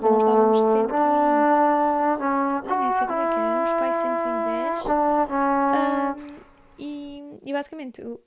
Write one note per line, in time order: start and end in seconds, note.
0.00 0.88 A3
0.89 2.18 D4
2.18 2.62 C#4
2.68 3.08 F#4
3.08 4.84 E4
4.86 5.28 D4
5.28 6.16 C#4